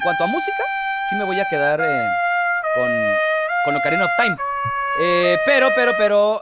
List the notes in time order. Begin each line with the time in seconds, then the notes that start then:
0.00 G5
1.77 F5
2.62 D#5
3.48 F5
4.37 C#5
5.22 D#5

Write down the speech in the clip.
cuanto a música, sí me voy a quedar eh, con, con Ocarina of Time. Eh, pero, pero, pero,